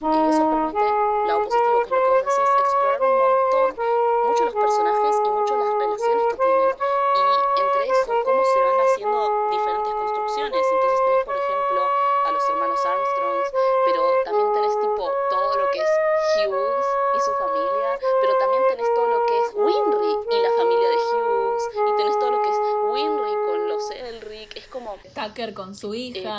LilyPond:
\new Staff \with { instrumentName = "saxophone" } { \time 4/4 \tempo 4 = 80 dis'4 gis'4 ais'8 c''8 cis''4 | c''4 ais'4 gis'2 | ais'8 c''8 cis''4. c''16 ais'16 c''4 | gis'2 c''4 cis''4~ |
cis''2 c''4 gis'4 | cis''4 dis''4 cis''2 | c''4 ais'4 gis'4 ais'4~ | ais'4 gis'2. | }